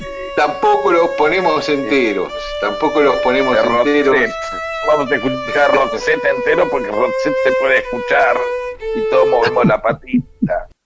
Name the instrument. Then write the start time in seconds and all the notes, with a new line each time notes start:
violin
0.00 C#5
2.28 D5
4.16 E5
5.05 D5
5.99 B4
6.91 C5
7.83 B4
8.79 A4